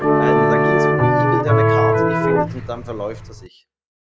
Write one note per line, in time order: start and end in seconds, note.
0.00 0.98 D3
0.00 0.98 A3
0.00 1.21 F#4
0.00 1.46 D5
0.98 1.47 B2
0.98 1.47 D4
1.21 1.45 G#4
1.46 1.95 A2
1.46 2.32 E4
1.46 2.20 A4
1.46 1.93 C#5
1.93 2.44 E3
1.93 2.42 B4
2.20 2.45 G#4
2.34 2.47 D4